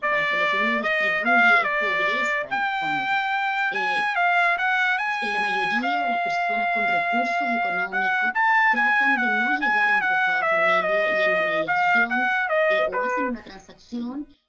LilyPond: \new Staff \with { instrumentName = "trumpet" } { \time 4/4 \tempo 4 = 144 d''2 dis''4 f''4 | d''2 g''2~ | g''4 gis''4 f''4 fis''4 | gis''2 f''2~ |
f''2. fis''4 | a''4 gis''4 fis''4 gis''4 | fis''4 e''4 dis''2 | f''4 fis''4 dis''4 b'4 | }